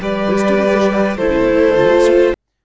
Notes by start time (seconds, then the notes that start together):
0.00 G3 G4 B4 D5
1.16 A3 E4 A4 C5
1.76 F4